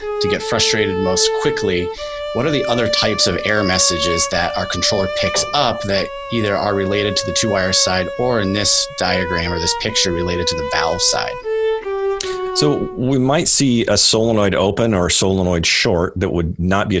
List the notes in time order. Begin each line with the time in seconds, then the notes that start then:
0.00 G#4
0.38 A4
1.97 D5
3.55 C#5
4.32 D5
5.94 C#5
9.06 B4
9.44 A#4
9.88 B4
11.42 A4
11.83 G4
12.23 F#4